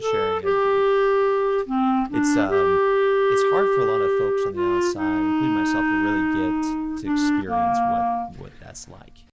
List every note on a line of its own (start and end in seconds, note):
0.00 0.41 A4
0.42 1.66 G4
1.66 2.07 C4
2.09 2.48 D4
2.48 4.53 G4
4.53 4.94 F4
4.94 7.01 D#4
7.02 7.43 D4
7.47 8.30 A#3